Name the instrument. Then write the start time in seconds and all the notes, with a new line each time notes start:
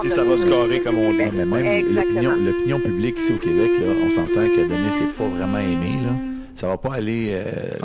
viola
0.00 F4
0.87 E4
1.31 F4
3.16 E4
3.42 F4
3.84 E4
4.27 F4
4.69 D4
5.16 C4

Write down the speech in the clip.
Si ça va scorer, comme on dit. Mais même l'opinion, l'opinion publique ici au Québec, là, on s'entend qu'Adonis n'est pas vraiment aimé, là. Ça va pas aller... Euh...